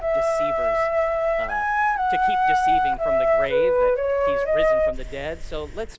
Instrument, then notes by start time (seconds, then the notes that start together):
flute
0.00 E5
1.48 G#5
1.96 F#5
2.98 E5
3.49 B4
3.96 C#5
4.45 D#5